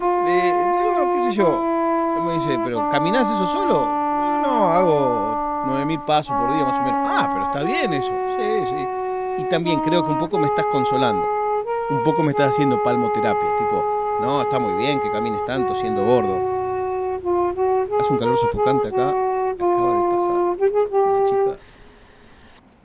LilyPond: \new Staff \with { instrumentName = "saxophone" } { \time 4/4 \tempo 4 = 89 f'2 e'2 | d'1~ | d'4~ d'16 cis'2 fis'8.~ | fis'2~ fis'16 dis'4 gis'8.~ |
gis'4~ gis'16 ais'4 gis'4.~ gis'16~ | gis'2. fis'4~ | fis'4. f'8 fis'8 gis'8 ais'8 gis'8 | fis'4 f'4. g'16 gis'16 g'4 | }